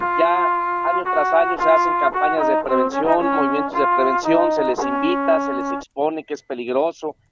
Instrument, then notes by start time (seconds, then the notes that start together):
trombone
0.00 F4
1.05 F#4
1.59 F4
2.13 F#4
2.37 D#4
2.67 C4
2.91 C#4
3.05 D#4
3.19 C#4
3.73 F4
4.23 D#4
4.81 C#4